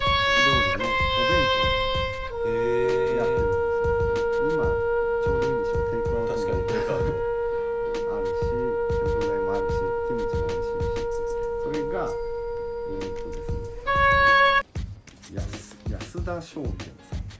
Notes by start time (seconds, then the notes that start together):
0.00 C#5
0.79 C5
2.30 A#4
13.86 C#5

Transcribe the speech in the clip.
料理のお弁当もやってるんですよ、今ちょうどいいでしょ？テイクアウトも。確かにテイクアウト。あるし食材もあるしキムチも美味しいしそれがえーっとですね安安田商店さ